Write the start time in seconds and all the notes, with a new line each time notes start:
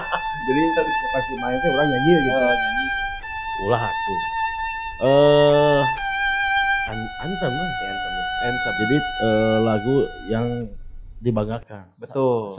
0.00 A5
1.37 G5
3.22 A5
5.04 A#5
5.52 A5
5.96 G5
6.91 F#5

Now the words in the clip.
jadi pas main teh orang nyanyi gitu Oh, nyanyi. ulah tuh eh an antem we. Ya, antem ya. Anthem. jadi eh, lagu yang dibanggakan Betul.